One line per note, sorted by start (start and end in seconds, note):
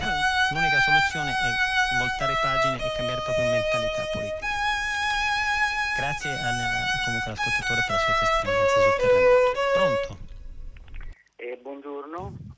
0.00 0.55 F#5
0.55 1.10 G5
1.10 2.19 F#5
2.19 2.75 E5
2.79 4.41 D#5
4.41 6.20 G#5
6.20 7.31 F#5
7.37 7.62 G#5
7.62 7.89 F#5
7.89 8.44 E5
8.45 8.99 C#5
8.99 9.54 B4
9.54 10.10 C#5